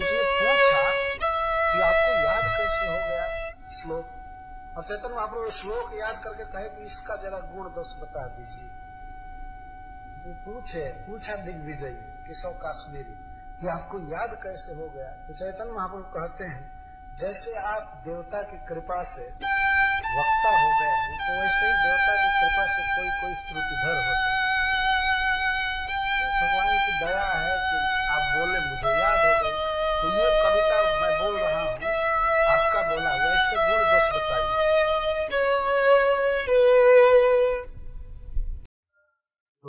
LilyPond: \new Staff \with { instrumentName = "violin" } { \time 4/4 \tempo 4 = 51 cis''4 e''2 fis''4~ | fis''1~ | fis''1~ | fis''1~ |
fis''8 g''8 a''4 g''2 | fis''2 g''4 fis''4~ | fis''8 e''8 dis''2 e''4 | fis''8 e''8 dis''4 cis''4 b'4 | }